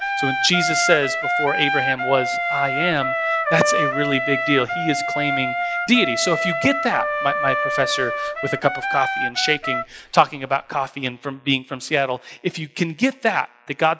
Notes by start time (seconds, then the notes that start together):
0.00 G5
0.51 F5
1.01 E5
1.22 F5
1.46 G5
1.98 F5
2.99 E5
3.45 D5
3.91 E5
4.68 F5
5.93 E5
6.90 D5
8.35 E5
8.62 F#5
8.81 G5
9.34 F#5
9.62 E5